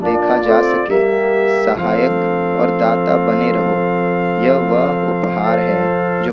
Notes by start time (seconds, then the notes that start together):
0.00 A#3 D4 F4 D5
0.44 A3 C4
0.87 G3 A#3 G4 E5
1.75 F3 C4 A4 F5
5.43 A4 C5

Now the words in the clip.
देखा जा सके। सहायक और दाता बने रहो। यह वह उपहार है जो